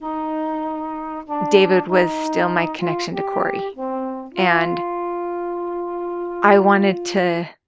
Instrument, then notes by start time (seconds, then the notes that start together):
saxophone
0.00 D#4
1.25 D4
1.87 D#4
2.77 F4
3.10 G4
3.73 C4
4.32 F4